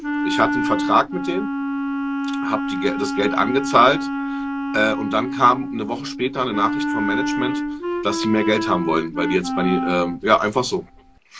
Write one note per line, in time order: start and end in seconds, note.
0.00 1.05 D4
1.07 6.46 C#4
6.49 7.79 D4
7.79 8.04 F4
8.04 9.09 E4
9.11 9.38 D4
9.39 10.18 C4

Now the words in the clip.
ich hatte einen Vertrag mit denen, habe das Geld angezahlt äh, und dann kam eine Woche später eine Nachricht vom Management, dass sie mehr Geld haben wollen, weil die jetzt bei die, ähm, ja, einfach so.